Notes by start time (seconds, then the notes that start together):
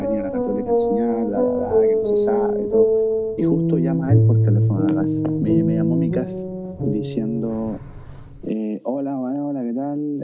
0.00 C#4
0.33 B3
0.66 A#3
1.35 B3
1.70 A3
2.03 G#3
2.71 A3
3.37 E3
4.08 A2
4.74 D#3
5.46 E3
6.10 F#3
6.79 C#3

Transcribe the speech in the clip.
venir a la católica a enseñar? La, la, la, que no se sabe y todo. Y justo llama a él por teléfono a la casa. Me, me llamó mi casa diciendo, eh, hola, hola, ¿qué tal?